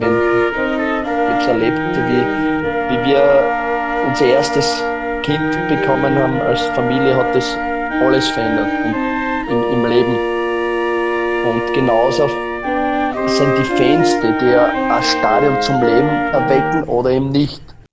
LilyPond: <<
  \new Staff \with { instrumentName = "flute" } { \time 4/4 \tempo 4 = 114 d''4 dis''4 f''4 g''4~ | g''4 f''2.~ | f''2 g''2 | f''2. g''4~ |
g''4 a''4 ais''2~ | ais''1 | g''4 dis''4 f''4 g''4~ | g''4 f''2 g''4 | }
  \new Staff \with { instrumentName = "trumpet" } { \time 4/4 ais'4. a'8 ais'2~ | ais'1~ | ais'1~ | ais'1~ |
ais'4 c''4 d''2~ | d''1~ | d''4 c''4. ais'4. | c''2 ais'2 | }
  \new Staff \with { instrumentName = "viola" } { \time 4/4 f'4 dis'4 d'4 dis'4~ | dis'4 d'2.~ | d'2 dis'2 | d'2. dis'4~ |
dis'2 f'2~ | f'1 | d'4 g'4 f'4 dis'4~ | dis'2 d'4 ais4 | }
  \new Staff \with { instrumentName = "tuba" } { \time 4/4 ais4 c'4 ais4 dis8 f8 | g8 dis8 ais2.~ | ais2 dis8 f8 g8 dis8 | ais2. dis'4 |
d'4 c'4 ais2~ | ais1 | b4 c'4 d'4 dis'8 d'8 | c'8 ais8 gis4 ais4 dis4 | }
>>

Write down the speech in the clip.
wenn ich habe es erlebt, wie, wie wir unser erstes Kind bekommen haben als Familie, hat das alles verändert und im, im Leben. Und genauso sind die Fans, die, die ein Stadion zum Leben erwecken oder eben nicht.